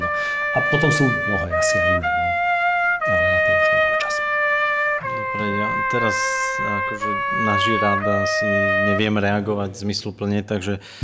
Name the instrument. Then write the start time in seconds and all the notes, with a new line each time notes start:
trumpet
0.00 D5
1.50 D#5
2.02 F5
3.00 D#5
4.00 D5
5.02 C5
7.00 C#5
8.00 D#5